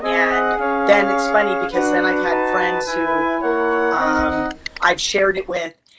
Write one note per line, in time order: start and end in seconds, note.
0.00 0.57 C4
0.00 1.70 G#4
0.00 0.57 D#5
0.00 0.30 G#5
0.30 0.58 F#5
0.57 1.70 C#4
0.57 1.71 C#5
0.57 1.71 F5
1.70 2.26 D4
1.70 2.83 F#4
1.70 3.40 B4
1.70 2.29 F#5
2.26 2.83 D#4
2.26 2.86 A5
2.85 3.99 E4
2.85 3.42 E4
2.85 3.41 G#5
3.40 3.96 A#3
3.40 3.96 C#5
3.40 4.54 F#5
3.96 4.52 C4
3.96 4.56 D#4
3.96 4.53 D#5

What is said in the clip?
And then it's funny because then I've had friends who um, I've shared it with